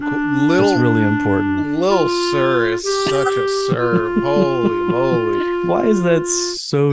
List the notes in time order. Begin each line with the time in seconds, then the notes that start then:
0.00 D4
1.87 F4
2.83 G4
3.77 F4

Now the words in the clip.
cool. That's Little really important. Little Sir is such a serve. Holy moly. Why is that so